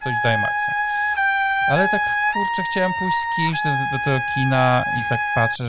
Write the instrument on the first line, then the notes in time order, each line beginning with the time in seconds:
trumpet
0.00 G#5
1.16 G5
1.74 G#5
2.33 A#5
3.52 G#5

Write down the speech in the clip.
to idź do IMAXa. Ale tak, kurczę, chciałem pójść z kimś do, do tego kina i tak patrzę,